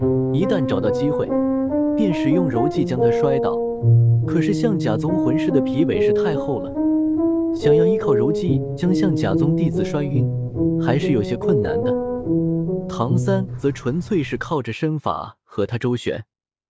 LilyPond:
\new Staff \with { instrumentName = "tuba" } { \time 4/4 \tempo 4 = 142 c4 c'4 b4 c'4 | d'4 dis'8 c'8 f'8 f8 ais4~ | ais4 ais,4 dis2 | dis'4 c'4 gis4 cis'4 |
dis'4 e'4 a4 gis4 | cis4 dis4 e4 fis4 | b,4 e4 fis4 gis8 ais8 | b4 e4 fis4 b,4 | }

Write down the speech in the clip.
一旦找到机会，便使用柔技将他摔倒。可是象甲宗魂师的皮尾是太厚了，想要依靠柔技将象甲宗弟子摔晕，还是有些困难的。唐三则纯粹是靠着身法和他周旋，